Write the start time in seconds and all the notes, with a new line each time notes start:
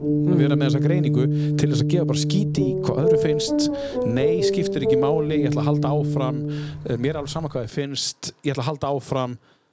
0.00 D3
2.57 F#3
3.01 A3
3.47 D4
3.68 C#4
3.94 B3
4.19 A3
4.38 G3
4.82 A3
5.28 D3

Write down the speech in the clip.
að vera með þessa greiningu til þess að gefa bara skíti í hvað öðrum finnst. Nei, skiptir ekki máli, ég ætla að halda áfram. Eh, mér er alveg sama hvað þið finnst ég ætla að halda áfram.